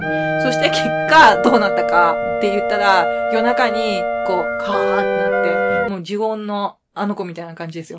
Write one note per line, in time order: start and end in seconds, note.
0.00 1.18 D#3
0.00 4.71 A#4
0.00 1.17 D#5
0.00 1.18 G5
1.17 4.72 A#3
1.17 5.88 D5
1.17 4.71 F5
4.71 5.88 G3
4.71 5.88 B4
4.71 5.29 G5
5.31 5.88 F5